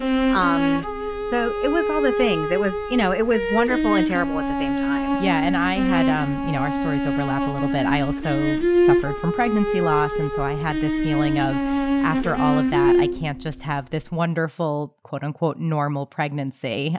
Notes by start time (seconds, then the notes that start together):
0.00 C4
0.41 C#4
0.82 G#4
3.29 A#4
3.69 D#4
4.11 C#4
5.75 C4
6.17 C#4
8.22 D#4
8.61 F4
9.04 G#4
10.68 D#4
11.49 C#4
12.11 C4
12.23 A#3
12.35 C4
12.72 F4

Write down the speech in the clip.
Um, so it was all the things. It was, you know, it was wonderful and terrible at the same time. Yeah. And I had, um, you know, our stories overlap a little bit. I also suffered from pregnancy loss. And so I had this feeling of after all of that, I can't just have this wonderful, quote unquote, normal pregnancy.